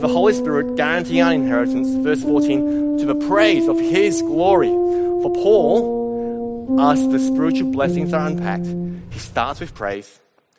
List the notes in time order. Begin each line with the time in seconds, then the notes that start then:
0.00 B3
1.11 C4
2.23 D4
3.33 E4
4.45 F4
5.56 A#3
6.67 C4
7.82 F3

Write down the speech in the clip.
the Holy Spirit, guaranteeing our inheritance, verse 14, to the praise of his glory. For Paul, as the spiritual blessings are unpacked, he starts with praise.